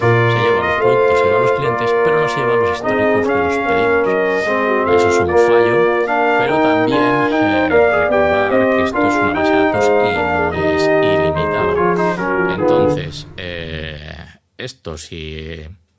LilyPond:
<<
  \new Staff \with { instrumentName = "trumpet" } { \time 4/4 \tempo 4 = 148 d''4. dis''8 f''2 | d''2. dis''4 | f''2 dis''2 | f''4 d''2 f''4 |
g''4 gis''4 g''4 f''4 | g''4 dis''4 f''4 g''4 | f''2 dis''2 | c''4 cis''8 c''8 ais'4 gis'4 | }
  \new Staff \with { instrumentName = "horn" } { \time 4/4 ais'2 c''2 | ais'2. gis'4~ | gis'4 ais'2 gis'8 fis'8 | f'2. ais'4~ |
ais'2~ ais'8 c''8 d''4~ | d''4 c''4 ais'8 gis'8 g'4 | c''4 ais'8 gis'8 g'2 | gis'2 fis'4 f'4 | }
  \new Staff \with { instrumentName = "trombone" } { \time 4/4 f'1~ | f'2. dis'4 | cis'2. c'4~ | c'4 ais2 d'4 |
dis'4 f'4 dis'4 ais'8 gis'8 | g'2 f'4 dis'4~ | dis'4 d'4 dis'2~ | dis'4 f'8 dis'8 cis'4 b4 | }
  \new Staff \with { instrumentName = "tuba" } { \time 4/4 ais,4 ais4 a2 | ais2. c'4 | cis'4 ais4 fis4 gis4 | a4 ais2. |
dis'4 d'4 dis'4 ais4 | b4 c'4 d'4 dis'4 | gis4 ais4 dis2 | gis8 fis8 f4 fis8 f8 dis8 d8 | }
>>